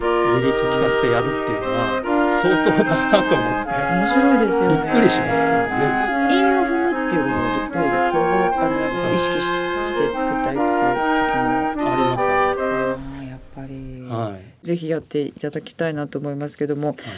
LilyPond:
<<
  \new Staff \with { instrumentName = "flute" } { \time 4/4 \tempo 4 = 148 d''4 dis''2.~ | dis''4 f''4 g''2 | gis''4 f''2 fis''4~ | fis''4 f''4 fis''4 f''4~ |
f''8 fis''8 gis''2 f''4 | g''4. gis''2~ gis''8~ | gis''4 g''4 f''4 g''4~ | g''4 a''4 g''4 dis''4 | }
  \new Staff \with { instrumentName = "oboe" } { \time 4/4 ais'1 | c''4 ais'2 c''4~ | c''4 gis'2 ais'4 | gis'1~ |
gis'2 c''4 gis'4 | cis''4 c''2.~ | c''2 ais'2~ | ais'4 dis''4 d''4 c''4 | }
  \new Staff \with { instrumentName = "clarinet" } { \time 4/4 f'4 g'2.~ | g'4 f'4 dis'2~ | dis'4 cis'2. | dis'4 cis'4 c'4 cis'4~ |
cis'4 dis'2 f'4~ | f'4 e'4 f'2~ | f'4 dis'4 f'4 dis'4~ | dis'4 f'4 g'2 | }
  \new Staff \with { instrumentName = "bassoon" } { \time 4/4 ais4 dis2 dis'4 | c'4 d'4 dis'4 c'4 | gis4 cis'4 b4 ais4 | c'4 ais4 gis4 cis'4~ |
cis'4 c'4 gis4 cis'8 c'8 | ais4 c'4 f2 | gis8 ais8 c'4 d'4 dis'4~ | dis'4 d'8 c'8 b4 c'4 | }
>>